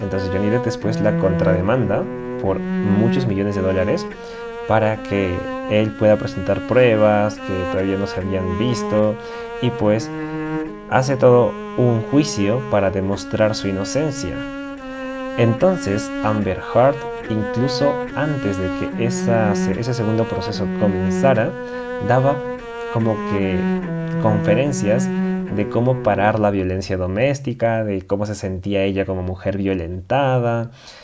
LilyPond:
\new Staff \with { instrumentName = "cello" } { \time 4/4 \tempo 4 = 73 b4 e4 b,4 fis4 | gis4 ais4 c'4 cis'4~ | cis'4 c'8 ais8 gis4 ais4 | dis4 gis2. |
cis'2 c'4 cis'4 | ais4 b4 cis'4 fis4 | ais4 fis4 b4. ais8 | gis8 fis8 e4 fis4 b,4 | }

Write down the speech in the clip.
Entonces Johnny Depp después la contrademanda por muchos millones de dólares para que él pueda presentar pruebas que todavía no se habían visto y pues hace todo un juicio para demostrar su inocencia. Entonces Amber Heard, incluso antes de que ese segundo proceso comenzara, daba como que conferencias de cómo parar la violencia doméstica, de cómo se sentía ella como mujer violentada